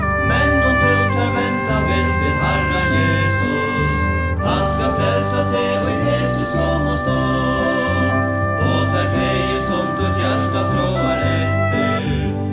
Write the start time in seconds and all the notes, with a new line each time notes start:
0.00 D5
1.09 C5
4.38 D5
10.94 E5